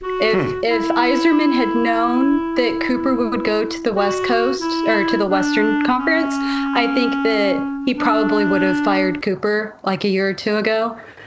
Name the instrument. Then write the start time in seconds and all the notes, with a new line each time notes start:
clarinet
0.01 F#4
0.66 E4
3.94 F#4
4.59 E4
5.27 D4
5.95 C#4
7.95 D4